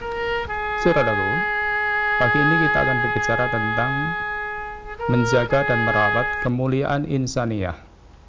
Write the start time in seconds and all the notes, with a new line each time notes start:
0.00 A#4
0.47 G#4
4.99 A#4
5.49 G#4